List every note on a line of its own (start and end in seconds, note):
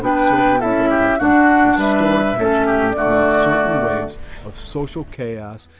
0.00 0.59 B3
0.00 0.59 D4
0.00 0.59 B4
0.00 0.61 G5
0.59 1.20 C#4
0.59 1.18 E4
0.59 0.89 A4
0.59 1.19 E5
0.89 1.18 G4
1.18 2.36 D4
1.18 1.76 D4
1.18 1.77 F#4
1.18 1.78 F#5
1.76 2.35 G3
1.76 2.38 B4
1.76 2.91 E5
2.39 2.95 A3
2.39 2.94 C#4
2.39 2.66 A4
2.66 2.95 G4
2.91 4.13 D3
2.91 4.11 A3
2.91 4.14 F#4
2.91 4.09 D5